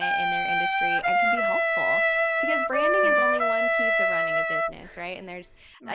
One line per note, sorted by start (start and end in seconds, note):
0.00 1.01 G5
1.03 1.36 F5
1.36 2.71 E5
2.72 3.39 D5
3.39 4.74 E5